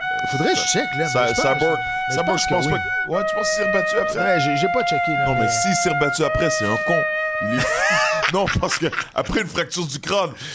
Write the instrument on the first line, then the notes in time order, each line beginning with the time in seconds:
trumpet
0.00 F#5
3.12 D#5
4.16 F5
6.21 D#5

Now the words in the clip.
Il faudrait que je check, là. ça- Cyborg, je pense que pas. Ouais, tu penses qu'il s'est rebattu après? J'ai j'ai pas checké. Là, Non, mais, s'il s'est rebattu après, c'est un con. Il est Non, parce que après une fracture du crâne,